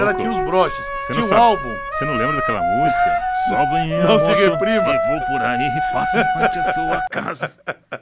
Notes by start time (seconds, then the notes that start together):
0.02 F#4
0.63 C#5
1.91 D#5
2.56 F5
3.19 F#5
3.89 D5
4.52 E5
5.16 F#5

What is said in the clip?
ela tinha os broches. Você tinha um sabe, álbum. Você não lembra daquela música? Sobe em Não se reprima. E vou por aí, passa frente à sua casa.